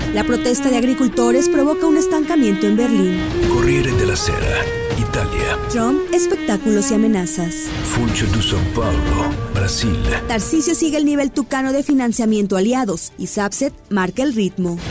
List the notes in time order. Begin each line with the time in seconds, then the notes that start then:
0.00 D#4
0.54 C#4
0.83 D#4
1.13 F4
1.67 F#4
2.22 D#4
2.76 C#4
3.03 D#4
3.31 F4
3.86 F#4
4.18 G#4
4.42 A#4
4.97 G#4
5.78 F#4
6.07 F4
6.34 D#4
6.59 C#4
7.17 D#4
8.81 D4
9.35 A#3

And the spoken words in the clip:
La protesta de agricultores provoca un estancamiento en Berlín. Corriere della Sera, Italia. Trump, espectáculos y amenazas. Funcho de São Paulo, Brasil. Tarcisio sigue el nivel tucano de financiamiento aliados y Sapset marca el ritmo.